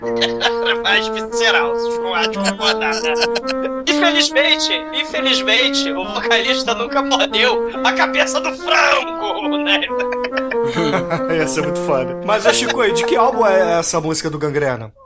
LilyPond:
\new Staff \with { instrumentName = "bassoon" } { \time 4/4 \tempo 4 = 140 ais,4 ais4 a4 ais4~ | ais4 a8 g8 a4 ais4 | c'4 d'4 dis'2 | c'4 cis'4 gis8 ais8 c'8 gis8 |
cis'4 a8 ais8 c'2 | f'4 e'4 d'4 b4 | c'8 ais8 a8 f8 c'8 c8 f4~ | f4 ais,4 ais4 a4 | }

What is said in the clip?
era mais visceral, há de concordar, né? Infelizmente, infelizmente, o vocalista nunca mordeu a cabeça do frango, né? Ia ser muito foda. Mas, ô Chico, de que álbum é essa música do Gangrena?